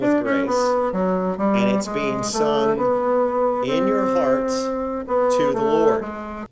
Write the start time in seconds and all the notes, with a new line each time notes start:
0.00 D4
0.23 C#4
0.46 B3
0.92 F#3
1.37 G3
1.85 G#3
2.32 A3
2.77 B3
3.66 C4
5.07 B3
5.53 A3
6.00 G#3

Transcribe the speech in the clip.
with grace. And it's being sung in your hearts to the Lord.